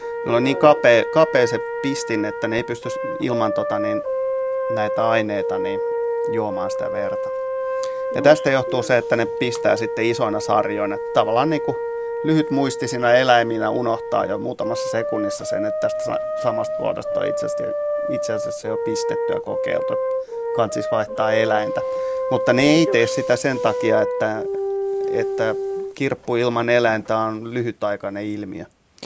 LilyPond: \new Staff \with { instrumentName = "horn" } { \time 4/4 \tempo 4 = 74 ais'2.~ ais'8 c''8 | d''4 c''4. ais'4. | c''2. ais'4~ | ais'1~ |
ais'2 c''8 d''8 dis''4~ | dis''4 d''2 ais'4 | c''4 ais'8 dis''8 c''2~ | c''4 b'4 g'2 | }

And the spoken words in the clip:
Niillä on niin kapea, kapea se pistin, että ne ei pysty ilman tota, niin, näitä aineita niin, juomaan sitä verta. Ja tästä johtuu se, että ne pistää sitten isoina sarjoina. Tavallaan niin kuin lyhytmuistisina eläiminä unohtaa jo muutamassa sekunnissa sen, että tästä sa- samasta vuodesta on itse asiassa, itse asiassa jo pistetty ja kokeiltu. Kansis vaihtaa eläintä. Mutta ne ei tee sitä sen takia, että, että kirppu ilman eläintä on lyhytaikainen ilmiö.